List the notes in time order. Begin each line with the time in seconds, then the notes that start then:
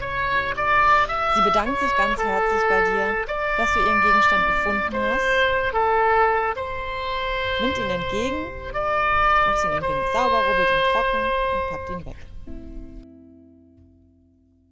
0.00 C#5
0.57 D5
1.08 E5
1.65 C#5
2.17 A4
3.27 D5
4.92 C5
5.73 A4
6.56 C5
8.73 D5
9.81 C5